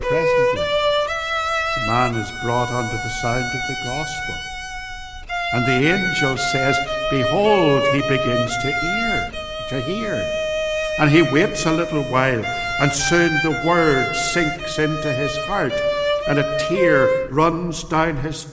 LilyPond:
\new Staff \with { instrumentName = "violin" } { \time 4/4 \tempo 4 = 111 b'4 d''4 e''2 | fis''1~ | fis''4.~ fis''16 f''4 fis''4 f''16~ | f''8. dis''4 cis''4 dis''4 f''16~ |
f''4~ f''16 dis''2~ dis''8.~ | dis''2. f''4 | g''4 f''2 dis''4~ | dis''4 d''4 dis''4 c''4 | }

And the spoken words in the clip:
presently, the man is brought under the sound of the gospel. And the angel says, Behold, he begins to hear, to hear. And he waits a little while, and soon the word sinks into his heart, and a tear runs down his